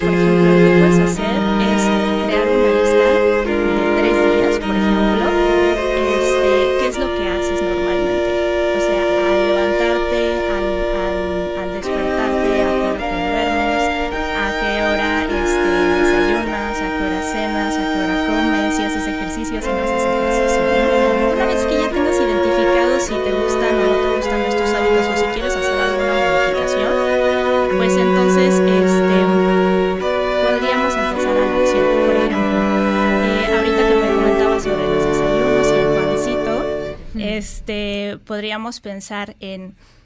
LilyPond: <<
  \new Staff \with { instrumentName = "violin" } { \time 4/4 \tempo 4 = 52 c''4 dis''4 c''4 ais'4 | dis''2 d''2~ | d''2~ d''16 dis''4 f''8.~ | f''16 g''4 gis''4 g''4.~ g''16~ |
g''4 f''4. dis''8 cis''4 | dis''4 f''4 fis''8 f''8 dis''4 | cis''2 d''8 e''8 b'4 | e''2 d''2 | }
  \new Staff \with { instrumentName = "violin" } { \time 4/4 gis'4 ais'4 gis'4 f'4 | ais'4 c''4 ais'2~ | ais'2~ ais'16 g'4 ais'8.~ | ais'1~ |
ais'4 c''2 ais'4 | b'2 cis''4. b'8~ | b'4 ais'4 b'4 fis'4 | b'4 a'8 g'8 fis'2 | }
  \new Staff \with { instrumentName = "viola" } { \time 4/4 f'4 dis'2 d'4 | dis'8 f'8 fis'4 f'2~ | f'2~ f'16 dis'4 d'8.~ | d'16 dis'4 f'4 dis'4.~ dis'16~ |
dis'4 c'2 f'4 | fis'4 gis'4 fis'2~ | fis'2. d'4~ | d'4 cis'4 a2 | }
  \new Staff \with { instrumentName = "cello" } { \time 4/4 f4 g4 gis2 | g8 a4. ais2~ | ais2~ ais16 c'4 ais8.~ | ais16 dis'4 d'4 dis'4.~ dis'16~ |
dis'4 a2 ais4 | a4 gis4 ais4 b4 | fis2 b4. a8 | g4 a4 d2 | }
>>